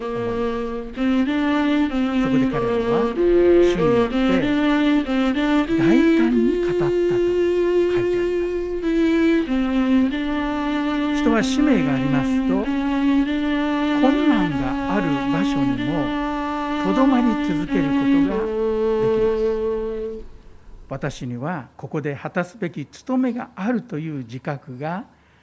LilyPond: \new Staff \with { instrumentName = "viola" } { \time 4/4 \tempo 4 = 95 ais4. c'8 d'4 c'4 | ais4 f4 ais8 c'8 d'4 | c'8 d'8 e'4 f'2~ | f'2 e'4 c'4 |
d'2 c'2 | cis'4 d'2 cis'4~ | cis'4 d'2. | cis'4 a2. | }